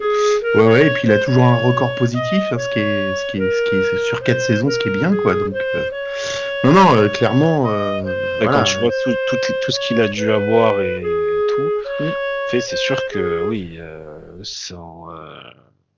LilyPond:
\new Staff \with { instrumentName = "clarinet" } { \time 4/4 \tempo 4 = 142 gis'4 ais'8 cis''4 c''8 cis''4~ | cis''4 dis''4 cis''2 | ais'2 c''4 ais'4 | gis'4 c''4 cis''2~ |
cis''2 dis''4 c''4 | cis''4 c''2 cis''4 | b'2 gis'2 | cis''2 c''4 gis'4 | }